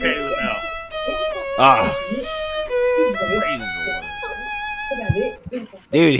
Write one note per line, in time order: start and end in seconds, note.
0.00 0.90 E5
0.91 1.31 D#5
1.31 2.21 C#5
2.23 2.68 D#5
2.69 3.13 B4
3.14 3.58 E5
3.59 4.01 F#5
4.01 5.36 G#5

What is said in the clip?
Patti LaBelle. Oh, ah. Praise the Lord. Dude,